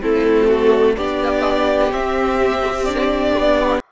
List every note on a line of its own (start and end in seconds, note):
0.00 0.97 A3
0.00 0.95 C4
0.00 0.47 E4
0.00 0.96 A4
0.47 0.95 F#4
0.96 1.92 B3
0.96 1.90 D4
0.96 3.80 G4
0.96 1.92 D5
1.90 2.85 C4
1.90 3.37 C4
1.90 2.84 E5
2.84 3.80 D4
2.84 3.79 D5
3.37 3.80 B3